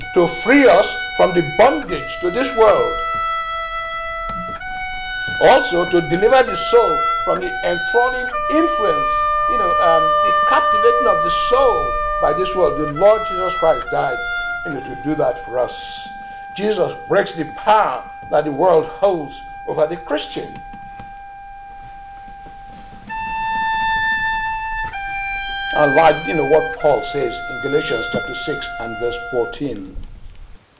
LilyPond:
\new Staff \with { instrumentName = "oboe" } { \time 4/4 \tempo 4 = 65 fis''2 e''2~ | e''4 fis''2 e''4 | fis''4 d''2.~ | d''2 e''4 f''4 |
g''1~ | g''1~ | g''4 a''2 g''4~ | g''4 f''2. | }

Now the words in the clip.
to free us from the bondage to this world also, to deliver the soul from the enthralling influence, you know, um, the captivating of the soul by this world. The Lord Jesus Christ died, you know, to do that for us. Jesus breaks the power that the world holds over the Christian. I like, you know, what Paul says in Galatians chapter 6 and verse 14,